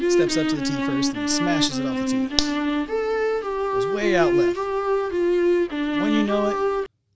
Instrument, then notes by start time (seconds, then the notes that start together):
viola
0.00 F4
0.27 D#4
0.55 C#4
1.14 D4
1.70 C4
2.30 D4
2.88 A4
3.42 G4
4.01 F4
4.55 G4
5.10 F4
5.70 D4
6.27 G4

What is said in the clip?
steps up to the tee first and he smashes it off the tee. Goes way out left. When you know it,